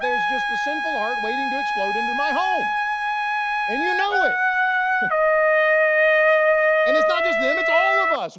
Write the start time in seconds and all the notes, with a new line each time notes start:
0.00 G#5
4.10 F#5
5.10 D#5
7.14 E5